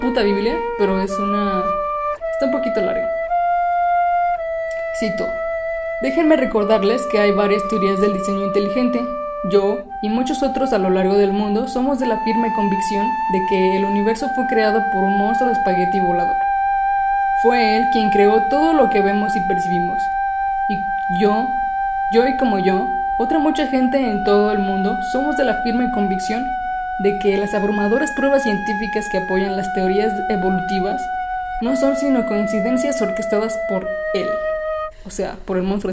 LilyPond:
\new Staff \with { instrumentName = "flute" } { \time 4/4 \tempo 4 = 55 ais'4 d''4 e''4 f''4 | e''2 d''2~ | d''4 g''2 a''4~ | a''4 g''2.~ |
g''1~ | g''2 fis''2~ | fis''4 gis''2 fis''4~ | fis''4 e''2 dis''4 | }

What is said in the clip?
puta Biblia, pero es una... Está un poquito larga. Cito. Déjenme recordarles que hay varias teorías del diseño inteligente. Yo y muchos otros a lo largo del mundo somos de la firme convicción de que el universo fue creado por un monstruo de espagueti volador. Fue él quien creó todo lo que vemos y percibimos. Y yo, yo y como yo, otra mucha gente en todo el mundo somos de la firme convicción de que las abrumadoras pruebas científicas que apoyan las teorías evolutivas no son sino coincidencias orquestadas por él, o sea, por el monstruo